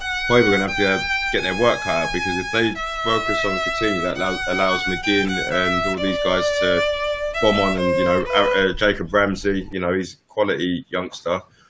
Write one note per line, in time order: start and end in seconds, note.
0.00 0.67 F#5
0.67 1.36 G5
1.37 2.75 G#5
2.75 4.12 E5
4.15 5.03 F#5
5.03 5.25 G5
5.28 5.50 F#5
5.50 5.96 E5
5.97 7.33 D5
7.33 7.77 E5
7.77 8.22 C5
8.25 8.71 B4